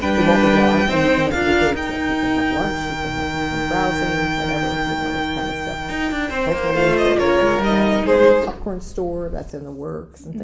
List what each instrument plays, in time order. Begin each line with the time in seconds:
0.00 cello G3, viola D4, violin B4 G5
0.87 cello C4, viola D#4, violin C5
1.30 cello D4, viola F4, violin A#4 F5
1.74 cello D#4, viola D#4, violin G5
2.63 cello D#3
5.89 cello D#4
6.11 cello D4
6.29 cello C4, violin C5
6.52 cello A#3
6.73 cello A3, viola F4, violin F5
6.97 violin D#5
7.17 cello A#3, violin A#4 C#5
7.40 cello G#3
7.59 cello G3, viola D#4, violin D#5
8.05 cello G#3, violin G#4 C5